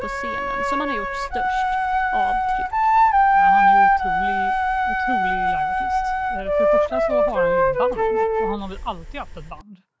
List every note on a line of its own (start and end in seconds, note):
0.00 1.29 C#5
1.30 2.69 F#5
2.71 3.11 A5
3.11 3.97 G5
3.98 6.44 F#5
6.44 6.87 D5
6.90 7.09 E5
7.09 7.30 D5
7.34 7.73 C5
7.73 7.94 B4
7.96 8.60 A4